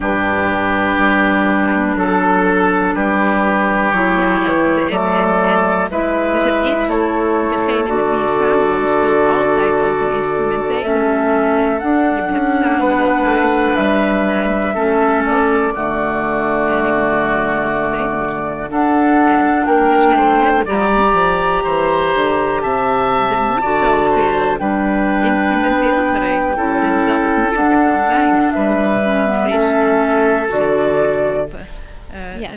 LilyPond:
<<
  \new Staff \with { instrumentName = "flute" } { \time 4/4 \tempo 4 = 61 b'2 a'4 b'4 | cis''4 d''4 e''4 cis''4 | d''2. e''4 | fis''2 e''4. d''8~ |
d''2. fis''4 | g''4 ais''2 a''4~ | a''4 g''2. | fis''4 e''2 d''4 | }
  \new Staff \with { instrumentName = "oboe" } { \time 4/4 g'2 a'4 g'4~ | g'4 a'4 b'4 a'4~ | a'1~ | a'4 b'2 a'4 |
fis'2. a'4 | ais'8 c''8 d''4 c''4 e''4 | d''8 c''8 b'2 a'4~ | a'4 b'4 a'2 | }
  \new Staff \with { instrumentName = "clarinet" } { \time 4/4 d'1 | e'4 a4 e'2 | fis'2. cis'4 | d'2. cis'4 |
a2. d'4~ | d'4 g'2. | fis'4 d'2 e'4 | d'4. cis'16 b16 cis'4 fis'4 | }
  \new Staff \with { instrumentName = "bassoon" } { \time 4/4 g,4 g4 fis4 g4 | fis8 e8 fis4 gis4 a4 | d2. a4 | d'8 cis'8 b8 a8 g4 a4 |
d2. d'4 | ais8 a8 g8 f8 e8 d8 c4 | d4 g4 b4 cis'4 | d'4 g4 a4 d4 | }
>>